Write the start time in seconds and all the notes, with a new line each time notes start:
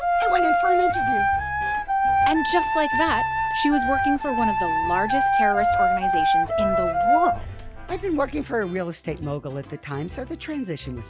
0.00 F5
0.92 G5
1.37 G#5
1.87 G5
2.33 A5
3.70 G5
4.19 A5
5.08 G5
5.53 F5
6.00 G5
6.47 E5
6.92 F5